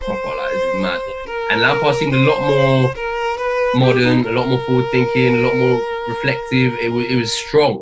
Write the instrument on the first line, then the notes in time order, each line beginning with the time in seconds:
violin
0.01 C5
1.26 A#4
2.10 C5
2.95 A#4
3.37 B4
3.82 G4
4.03 D#4
4.23 A#4